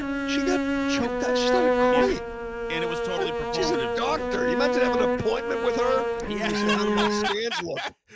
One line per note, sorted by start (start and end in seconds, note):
0.00 1.03 C#4
1.04 2.08 B3
2.11 4.18 A#3
4.18 5.19 B3
5.19 6.22 A#3
6.27 7.27 G#3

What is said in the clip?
she got choked out. She started crying. And it was totally She's a performative. doctor. You imagine having an appointment with her? Yeah. You say, how do my scans look?